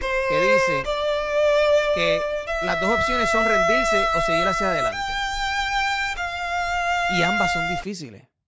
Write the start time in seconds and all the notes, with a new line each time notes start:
0.01 C5
0.84 D5
2.47 E5
4.91 G5
6.16 F5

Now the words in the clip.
que dice que las dos opciones son rendirse o seguir hacia adelante. Y ambas son difíciles.